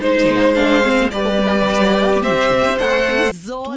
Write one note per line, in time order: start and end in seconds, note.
0.00 1.12 G#3
0.00 0.55 D#4
0.00 0.54 C5
0.00 1.10 C5
0.54 0.82 D4
0.54 1.09 F5
0.82 1.10 C4
1.10 2.22 G3
1.10 2.79 G4
1.10 2.22 B4
1.10 2.21 D5
2.22 2.78 C4
2.22 3.31 C5
2.22 2.78 E5
2.78 3.31 A3
2.78 3.31 A4
2.78 3.31 F#5